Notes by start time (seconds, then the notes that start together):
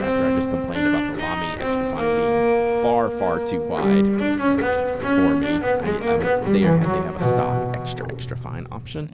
0.00 C4
0.74 D4
1.18 D#4
1.60 C4
1.96 A#3
3.80 G3
4.19 D4
4.38 C#4
4.60 B3
5.03 C#4
5.43 D4
5.61 B3
5.84 G#3
6.00 A#3
6.22 B3
6.44 G3
6.63 E3
6.83 F#3
7.22 B2